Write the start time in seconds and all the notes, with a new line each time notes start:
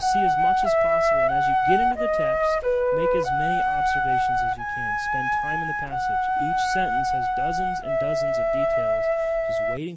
0.00 F#5
0.65 E5
1.28 F#5
1.95 D#5
2.62 B4
3.24 F#5
4.57 G#5
5.89 F#5
7.82 E5